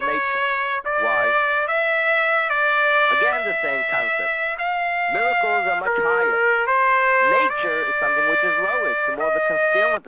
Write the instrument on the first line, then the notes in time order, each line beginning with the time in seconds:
trumpet
0.00 C#5
0.84 D5
1.67 E5
2.49 D5
3.32 E5
4.58 F5
5.85 A#4
6.66 C5
7.49 D5
9.19 D#5